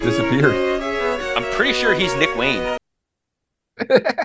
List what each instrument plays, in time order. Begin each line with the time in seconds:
0.00 cello C#4, viola E4, violin G#4 C#5
0.20 violin A#4
0.40 viola F#4, violin C5 D#5
0.79 viola G#4, violin C#5 E5
0.99 cello B3
1.17 cello A#3, viola F#4, violin F#5
1.42 violin E5
1.60 cello B3, violin D#5
1.80 violin B4
1.99 cello A#3, violin A#4 C#5
2.18 violin C#5
2.36 cello B3, violin B4 D#5
2.63 violin A#4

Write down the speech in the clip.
disappeared. I'm pretty sure he's Nick Wayne.